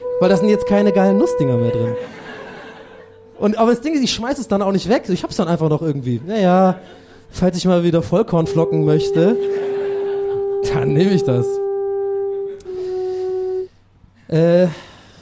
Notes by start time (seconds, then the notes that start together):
0.00 B4
2.10 A4
8.43 G4
12.65 F#4